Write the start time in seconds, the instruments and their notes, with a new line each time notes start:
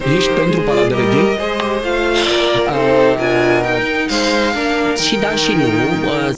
0.00 cello C4, viola D#4, violin G4 C5
0.23 cello A#3
0.46 cello G#3, violin G#4
0.68 viola F4, violin D5
0.91 cello G3, viola G4, violin A#4 D#5
1.37 cello G#3, viola G#4, violin C5
1.59 viola G4
1.82 cello A3, viola F4, violin F5
2.23 cello A#3, violin D5
2.30 violin A#4
2.71 cello C4, viola D#4, violin A4 C5
3.16 cello D4, viola F4, violin A#4 G#5
3.63 cello D#4, viola D#4, violin G5
4.08 cello G#3, violin C5 F5
4.52 cello A#3, viola D4, violin A#4
4.97 cello D#3, viola D#4, violin G5